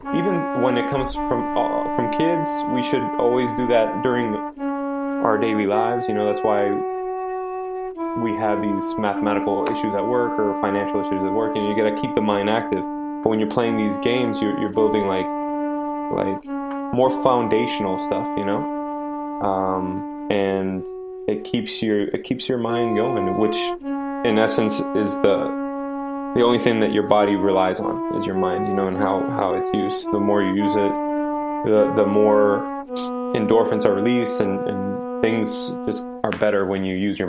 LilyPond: \new Staff \with { instrumentName = "saxophone" } { \time 4/4 \tempo 4 = 53 cis'4 d'2. | cis'4 fis'2 e'4 | d'1 | cis'4 d'4. cis'8 d'4~ |
d'2 fis'2 | f'4 cis'2. | dis'8 e'8 fis'8 cis'8 fis'8 e'8 d'4 | cis'4 b2. | }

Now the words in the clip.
Even when it comes from uh, from kids, we should always do that during our daily lives. You know, that's why we have these mathematical issues at work or financial issues at work, and you got to keep the mind active. but when you're playing these games, you're you're building like like more foundational stuff, you know, um, and it keeps your it keeps your mind going, which in essence is the the only thing that your body relies on is your mind, you know, and how how it's used. The more you use it, the the more endorphins are released and, and things just are better when you use your